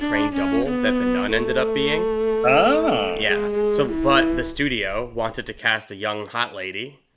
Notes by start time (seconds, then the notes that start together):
0.00 D4
0.32 C#4
0.66 B3
1.29 A3
3.25 G#3
3.89 E3